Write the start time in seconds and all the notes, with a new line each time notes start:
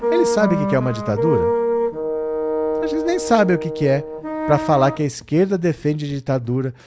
0.00 A#3
0.38 G3
0.78 G#3
1.15 A#3
1.91 D#3
4.21 D#4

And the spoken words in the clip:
Eles sabem o que é uma ditadura? A gente nem sabe o que é para falar que a esquerda defende ditadura.